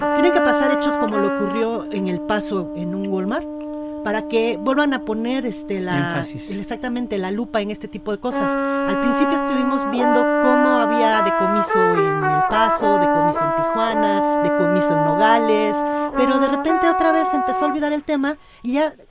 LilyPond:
\new Staff \with { instrumentName = "trombone" } { \time 4/4 \tempo 4 = 108 d'2 cis'4 d'4~ | d'1~ | d'1~ | d'2. cis'4~ |
cis'2 d'2 | e'4 a'8 g'8 fis'8 e'8 d'4 | e'4 d'2.~ | d'4 cis'4 fis'2 | }